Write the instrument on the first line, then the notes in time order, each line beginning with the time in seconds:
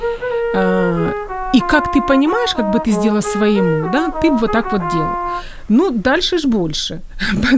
trombone
0.00 A#4
0.20 B4
0.31 A#4
0.95 G#4
1.28 F#4
1.59 F4
2.27 F#4
2.54 D#4
2.89 G#3
3.22 G#4
3.55 A#4
3.83 F#4
4.12 D#4
4.46 G#4
4.63 F#4
4.80 F4